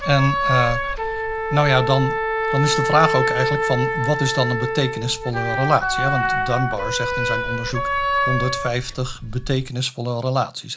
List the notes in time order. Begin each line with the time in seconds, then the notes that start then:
0.00 C#5
0.97 A4
5.32 G4
5.80 F#4
6.77 B4
7.73 C#5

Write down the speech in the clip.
En eh, nou ja, dan, dan is de vraag ook eigenlijk van wat is dan een betekenisvolle relatie? Hè? Want Dunbar zegt in zijn onderzoek 150 betekenisvolle relaties.